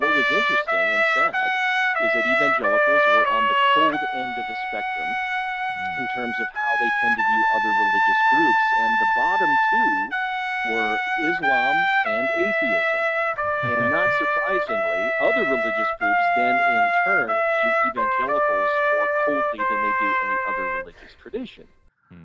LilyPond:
\new Staff \with { instrumentName = "trumpet" } { \time 4/4 \tempo 4 = 92 d''4 e''4 fis''4 e''4 | d''4 cis''4 fis''2~ | fis''2 gis''4 a''4~ | a''2.~ a''8 fis''8~ |
fis''4. g''4 e''4.~ | e''8 d''2 e''4.~ | e''8 f''2 e''4 c''8 | d''2 c''2 | }